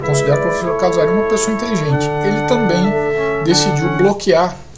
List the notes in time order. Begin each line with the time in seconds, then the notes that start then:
0.00 G#3 E4 B4 E5
0.31 D5
0.62 A3 A4 C#5
1.87 D3 D4 F#5
2.83 A3 E5
3.16 C#4
3.45 D3 D4 F#5
3.80 C#4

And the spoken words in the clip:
considero o professor Casari uma pessoa inteligente. Ele também decidiu bloquear